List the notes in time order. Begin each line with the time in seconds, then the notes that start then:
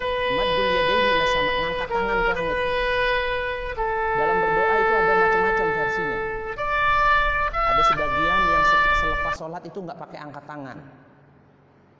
0.00 B4
1.89 A#4
2.35 B4
3.76 A4
6.56 D5
7.52 E5
7.96 D5